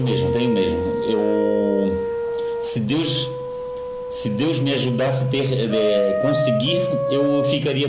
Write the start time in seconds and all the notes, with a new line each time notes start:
0.00 A#4
2.86 B4
5.69 D#5
6.65 C#5